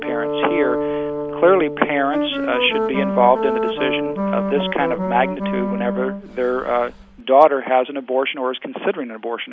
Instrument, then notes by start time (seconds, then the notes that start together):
bassoon
0.00 D3
2.10 D4
2.29 C#4
2.50 B3
2.69 A3
2.93 G3
3.32 A3
3.75 D3
4.14 G3
4.54 F#3
4.76 E3
4.97 F#3
5.38 G3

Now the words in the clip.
parents here. Clearly, parents uh, should be involved in a decision of this kind of magnitude whenever their uh, daughter has an abortion or is considering an abortion.